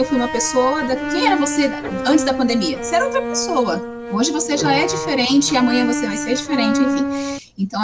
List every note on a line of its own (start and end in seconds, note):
0.00 0.92 D#4
0.93 1.85 D4
1.87 2.75 C4
2.75 4.59 A#3
4.62 5.54 D#3
5.55 6.46 D4
6.46 7.38 C#4